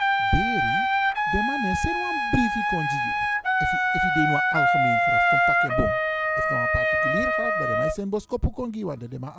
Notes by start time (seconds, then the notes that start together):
0.00 G5
1.15 G#5
3.44 F#5
4.54 F5
5.69 D#5